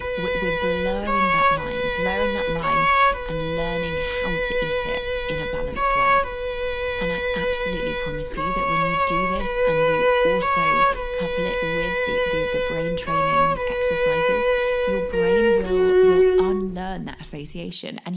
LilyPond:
\new Staff \with { instrumentName = "viola" } { \time 4/4 \tempo 4 = 115 b'2 cis''4 b'4~ | b'4 cis''4 b'2~ | b'2. cis''4 | b'1 |
cis''2 b'2 | cis''4 b'2.~ | b'4 cis''4 b'2~ | b'4 ais'4 fis'2 | }